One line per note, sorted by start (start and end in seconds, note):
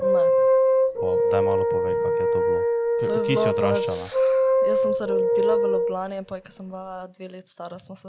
0.00 0.94 C5
0.95 4.11 A#4
4.11 5.04 C5
5.04 5.98 A#4